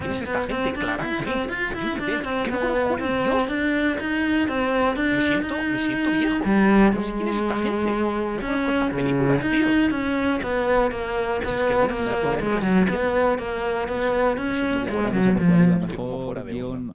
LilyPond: \new Staff \with { instrumentName = "cello" } { \time 4/4 \tempo 4 = 121 c'8 b8 c'8 d'8 e'8 c'8 f'8 e'8 | d'8 c'8 b4 c'4 d'4 | dis'4 c'4 d'4 dis'4~ | dis'4 g4 gis2~ |
gis4 cis'4 cis4 dis'4 | cis'4 b4 ais4 b4 | ais4 gis8 fis8 b4 ais4 | b4 cis'4 gis8 fis8 f4 | }